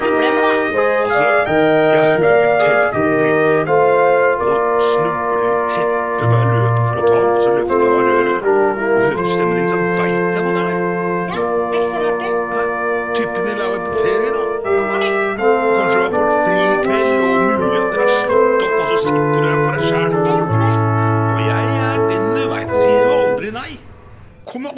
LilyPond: <<
  \new Staff \with { instrumentName = "trumpet" } { \time 4/4 \tempo 4 = 82 dis''4. f''8 g''4 f''4 | dis''4 f''4 d''2~ | d''2~ d''8 c''4 ais'8~ | ais'8 c''2. d''8~ |
d''1 | e''4 f''4 d''4 e''4 | d''4 c''4 b'4. a'8~ | a'2. b'4 | }
  \new Staff \with { instrumentName = "horn" } { \time 4/4 ais'4 c''8 d''8 dis''4 d''4 | ais'4 c''4 ais'2~ | ais'4. f'2 g'8 | e'8 a'2. ais'8~ |
ais'1~ | ais'4 a'4. g'4. | a'8 b'4 a'4. gis'4 | e'1 | }
  \new Staff \with { instrumentName = "trombone" } { \time 4/4 g'4 gis'4 ais'4. gis'8 | g'4 f'2.~ | f'4. ais4 c'4 d'8 | ais8 f'2.~ f'8~ |
f'1 | g'4 c'4 d'4 c'4~ | c'8 b8 c'8 e'8 f'4 e'8 d'8 | cis'2. b4 | }
  \new Staff \with { instrumentName = "tuba" } { \time 4/4 dis'4 gis4 dis4 ais4 | dis4 a4 ais2~ | ais8 ais,4 ais4 a4 g8~ | g8 f2. ais8~ |
ais2. a4 | g4 a4 b4 c'4 | fis8 gis8 a4 d4 e4 | a,2 a4 gis4 | }
>>